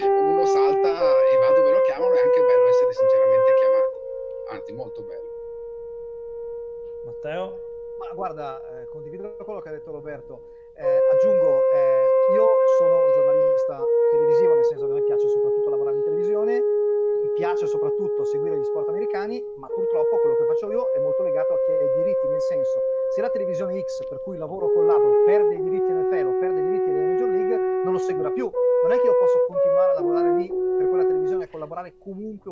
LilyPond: \new Staff \with { instrumentName = "horn" } { \time 4/4 \tempo 4 = 61 g'4 c''4 b'4 c''4 | ais'1~ | ais'2. c''4~ | c''2 ais'4 gis'4~ |
gis'1 | ais'4 c''2.~ | c''4 gis'4 fis'2~ | fis'4 b'4 cis''8 f'8 fis'4 | }